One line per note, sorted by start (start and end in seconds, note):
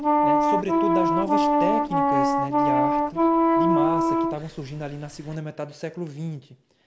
0.00 0.62 D4
0.64 1.25 E4
1.25 1.86 D4
1.86 2.48 C#4
2.48 3.10 D4
3.12 4.36 E4